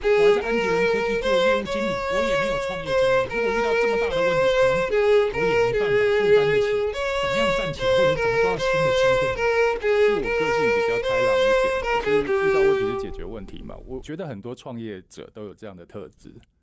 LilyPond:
\new Staff \with { instrumentName = "violin" } { \time 4/4 \tempo 4 = 147 gis'4 ais'2 c''4 | cis''2. c''4 | ais'2 c''2 | gis'4 ais'4 gis'2~ |
gis'4 cis''2 c''4 | ais'4 c''2 ais'4 | gis'4 ais'2 c''4~ | c''4 ais'8 gis'8 g'2 | }